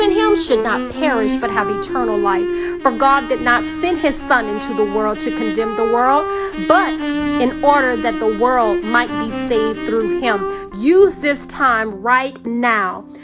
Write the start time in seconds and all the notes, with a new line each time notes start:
0.00 E4
0.47 A3
0.67 B3
0.94 C4
1.40 G4
1.87 F4
2.79 D#4
4.18 C#4
5.14 D#4
5.58 G#4
6.03 G4
6.53 D#4
6.98 D4
7.44 D#4
8.61 F4
8.82 D#4
9.08 D4
9.28 C4
9.52 D4
9.75 D#4
10.00 F4
10.22 G4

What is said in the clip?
in him should not perish but have eternal life. For God did not send his Son into the world to condemn the world, but in order that the world might be saved through him. Use this time right now